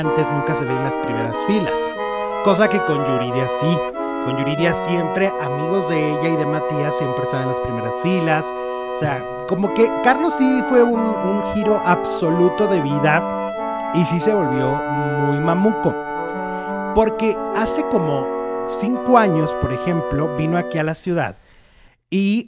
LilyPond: <<
  \new Staff \with { instrumentName = "clarinet" } { \time 4/4 \tempo 4 = 92 ais'2 dis''4. e''8 | fis''8 e''8 dis''4 e''2 | dis''1~ | dis''2~ dis''8. e''4 fis''16~ |
fis''8. e''2 d''4 e''16~ | e''4.~ e''16 fis''2~ fis''16~ | fis''2 e''2~ | e''4 d''2. | }
  \new Staff \with { instrumentName = "saxophone" } { \time 4/4 f'4 g'4 gis'8 ais'8 b'4 | cis''4 b'4 gis'4 ais'4 | b'1~ | b'2~ b'8. a'4~ a'16~ |
a'8. b'4 a'8 g'8 fis'4 b'16~ | b'8. a'2.~ a'16~ | a'2~ a'8. g'16 fis'4~ | fis'1 | }
  \new Staff \with { instrumentName = "saxophone" } { \time 4/4 d'4 dis'2 gis'4 | fis'2 e'4 fis'4~ | fis'1~ | fis'2~ fis'8. e'4 d'16~ |
d'16 cis'8 d'4 cis'4 d'4~ d'16~ | d'8. cis'4 d'2~ d'16~ | d'2~ d'8 cis'4.~ | cis'4 b2. | }
  \new Staff \with { instrumentName = "bassoon" } { \time 4/4 ais4 dis'8 cis'8 b8 ais8 gis4 | ais4 b4 cis'4 fis4 | b1~ | b2~ b8. cis'4 d'16~ |
d'8. g4 a4 b8 a8 g16~ | g8. a4 d2~ d16~ | d8. e16 fis8 g8 a4 ais4~ | ais4 b2. | }
>>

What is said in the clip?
antes, nunca se ven en las primeras filas. Cosa que con Yuridia sí. Con Yuridia siempre amigos de ella y de Matías siempre están en las primeras filas. O sea, como que Carlos sí fue un, un giro absoluto de vida y sí se volvió muy mamuco. Porque hace como cinco años, por ejemplo, vino aquí a la ciudad y